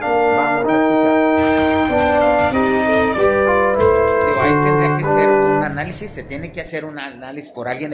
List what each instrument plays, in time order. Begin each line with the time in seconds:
0.00 tuba A#3, trombone D4, horn A#4, trumpet F5
0.63 tuba D#4, trombone D#4, trumpet G5
1.88 tuba B3, trombone D4, horn D5
2.21 trumpet F5
2.50 tuba C4, trombone D#4, horn G4, trumpet D#5
2.85 horn A4
3.13 tuba G3, trombone G4, horn B4, trumpet D5
3.46 trombone F4
3.74 tuba A3, trombone E4
3.80 trumpet C5
4.39 tuba D3, trombone F#4, horn A4
5.01 tuba G3, trombone D4, horn G4, trumpet B4